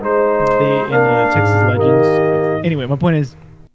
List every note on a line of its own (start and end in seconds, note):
0.00 0.89 G#3
0.00 0.88 D#4
0.00 0.88 C5
0.00 0.91 C5
0.88 1.33 A#3
0.88 1.73 D4
0.88 1.32 A#4
0.88 1.79 F5
1.32 1.76 G#2
1.32 1.74 G#4
1.73 2.65 D#3
1.73 2.61 A#3
1.73 2.62 G4
1.79 2.67 D#5